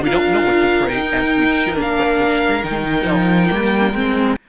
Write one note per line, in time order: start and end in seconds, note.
0.00 0.87 D4
0.00 0.89 F4
0.00 4.37 A#4
0.00 0.88 F5
0.88 1.75 D#4
0.88 1.76 D#4
0.88 1.75 G5
1.75 2.63 A#3
1.75 2.62 D4
1.75 2.64 F5
2.63 3.04 D#3
2.63 3.50 D#4
2.63 4.37 G5
3.04 3.48 F3
3.50 3.93 G3
3.50 3.94 A#3
3.93 4.36 G#3
3.93 4.37 C4